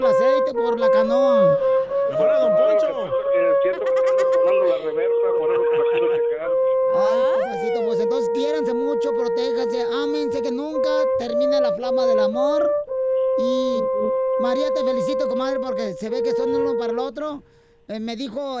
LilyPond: \new Staff \with { instrumentName = "horn" } { \time 4/4 \tempo 4 = 112 c''4 ais'8 c''8 cis''4 c''8 cis''8 | dis''4. cis''16 c''16 cis''4 c''4~ | c''4 ais'2. | c''2 ais'2~ |
ais'1 | c''4 d''4 c''4 d''4 | c''1~ | c''2 ais'2 | }